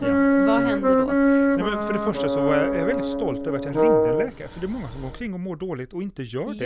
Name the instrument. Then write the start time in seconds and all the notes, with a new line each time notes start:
bassoon
0.00 C#4
0.82 C4
1.05 C#4
1.59 G#3
2.12 C#3
3.73 D#3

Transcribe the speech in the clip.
Ja. Vad Ja. händer då? Nej, men för det första så var jag, väldigt stolt över att jag ringde en läkare för det är många som går omkring och mår dåligt och inte gör det.